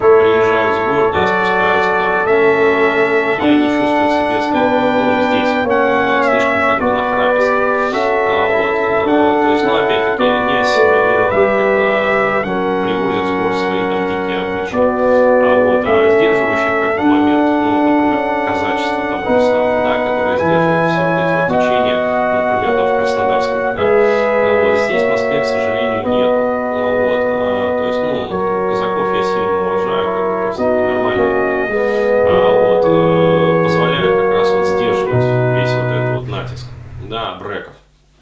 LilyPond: <<
  \new Staff \with { instrumentName = "trumpet" } { \time 4/4 \tempo 4 = 53 cis''4 d''4 e''4 fis''4 | g''4 fis''8 e''8 d''4 e''4 | fis''4 d''4 e''4 fis''4~ | fis''4 d''4 e''4 fis''4~ |
fis''2 gis''4 fis''4~ | fis''4 e''2 dis''4~ | dis''4 cis''2 dis''4~ | dis''4 cis''2 b'4 | }
  \new Staff \with { instrumentName = "horn" } { \time 4/4 a'1 | b'4 cis''4 b'4 a'4~ | a'4 b'2 ais'4~ | ais'4 fis'4 a'2~ |
a'4 b'4. cis''8 dis''4 | cis''4 b'4 cis''4 b'4~ | b'4 ais'2 fis'4 | gis'2 fis'2 | }
  \new Staff \with { instrumentName = "trombone" } { \time 4/4 e'4 fis'4 cis'4 d'4~ | d'4 cis'4 fis'8 g'8 fis'8 e'8 | d'8 e'8 fis'4 g'4 cis'4~ | cis'4 b4 cis'4 d'4~ |
d'4 dis'4 e'4 fis'4~ | fis'4 gis'4 fis'2~ | fis'2~ fis'8 e'8 dis'8 cis'8 | b2 ais4 dis'4 | }
  \new Staff \with { instrumentName = "tuba" } { \time 4/4 a4 fis4 a4 d'4 | b4 ais4 b4 cis'4 | d'8 cis'8 b8 a8 g4 fis4~ | fis4 b4 a4 d'4 |
cis'4 b4 e4 b4 | ais4 gis4 ais4 b4~ | b4 fis2 b8 ais8 | gis8 fis8 e4 fis4 b,4 | }
>>